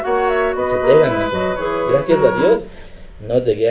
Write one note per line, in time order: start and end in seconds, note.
0.00 0.54 A#3
0.00 1.02 F#4
0.00 0.56 C#5
0.00 0.28 F#5
0.28 0.54 E5
0.54 0.80 B3
0.54 2.08 B4
0.54 1.03 D#5
0.81 1.07 A#3
1.03 1.32 G#3
1.03 1.31 E4
1.03 1.29 E5
1.31 1.57 F#3
1.31 1.57 F#4
1.31 1.55 D#5
1.55 2.08 E3
1.55 2.06 G#4
1.55 2.57 C#5
2.06 2.59 F#3
2.06 2.31 F#4
2.06 2.59 A#4
2.34 2.59 E4